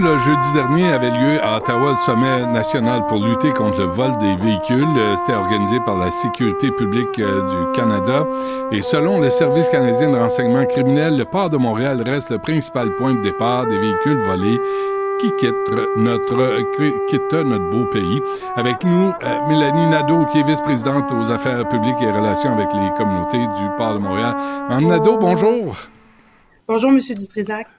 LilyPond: \new Staff \with { instrumentName = "trombone" } { \time 4/4 \tempo 4 = 75 f'4 dis'4 f'4 dis'8 d'8 | c'4 d'8 dis'8 f'2 | g'4 c'2 b4~ | b2 e'2 |
g'4 a'4 g'2~ | g'2. fis'8 e'8 | d'2 cis'4 d'4~ | d'2 cis'4 a4 | }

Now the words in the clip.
Là, jeudi dernier avait lieu à Ottawa le sommet national pour lutter contre le vol des véhicules. Euh, C'était organisé par la Sécurité publique euh, du Canada. Et selon le Service canadien de renseignement criminel, le port de Montréal reste le principal point de départ des véhicules volés qui quittent notre, quittent notre beau pays. Avec nous, euh, Mélanie Nadeau, qui est vice-présidente aux affaires publiques et relations avec les communautés du port de Montréal. Madame Nadeau, bonjour. Bonjour, Monsieur Dutrisac.